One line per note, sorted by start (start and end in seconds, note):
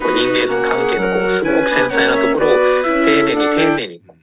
0.00 0.47 B3
0.00 0.46 D#4
0.00 0.73 F#4
0.00 0.48 B4
0.46 0.95 A#3
0.46 1.18 C#4
0.46 1.43 F#5
0.74 0.97 G#4
0.96 1.43 F#3
0.96 1.43 A#4
1.20 1.42 F#4
1.42 1.68 C#4
1.42 1.65 E4
1.42 1.90 B4
1.42 1.89 G#5
1.69 1.91 B3
1.69 1.89 D4
1.89 2.38 A#3
1.89 2.37 C#4
1.89 2.36 C#5
1.89 2.13 F#5
2.14 2.38 E5
2.36 2.86 B3
2.36 2.84 F#4
2.36 3.07 B4
2.36 2.82 D5
2.82 3.31 C#4
2.82 3.32 E4
2.82 3.30 E5
3.11 3.79 A4
3.31 3.79 D4
3.31 3.57 F#5
3.37 3.56 D4
3.56 3.79 E4
3.56 3.79 G5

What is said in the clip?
こう人間関係のこうすごく繊細なところを丁寧に丁寧に